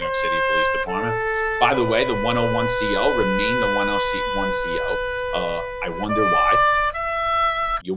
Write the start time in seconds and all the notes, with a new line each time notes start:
0.00 C5
0.87 A4
1.72 B4
6.08 D5
6.93 E5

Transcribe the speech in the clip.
York City Police Department. By the way, the 101 CO remain the 101 CO. Uh, I wonder why. You're